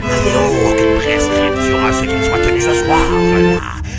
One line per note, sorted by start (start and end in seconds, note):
0.00 0.51 G#3
0.00 0.49 B3
0.00 0.52 B4
0.00 0.23 E5
0.23 0.49 D5
0.49 1.03 A3
0.49 1.01 E4
0.49 1.28 A4
0.49 1.02 C5
1.03 1.53 B3
1.03 1.52 D4
1.03 1.55 D5
1.28 2.06 G4
1.52 2.30 C4
1.52 2.05 C4
1.52 2.05 E5
2.05 2.32 A3
2.05 2.58 A4
2.05 2.56 F5
2.34 2.54 D4
2.34 2.84 F4
2.54 2.80 A#3
2.54 3.09 A#4
2.54 3.09 G5
2.84 3.08 C4
2.84 3.06 E4
3.06 3.59 F3
3.06 3.58 F4
3.06 3.59 A4
3.06 3.59 A5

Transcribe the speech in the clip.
n'y avait aucune prescription à ce qu'il soit tenu ce soir. La,